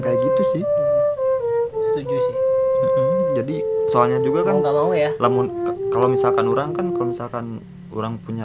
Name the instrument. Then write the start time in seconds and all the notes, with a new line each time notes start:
horn
0.00 C5
0.60 D5
1.16 C5
1.40 A#4
1.72 A4
2.04 B4
2.32 C5
3.49 A4
5.21 G4
5.47 F4
5.75 G4
6.63 F4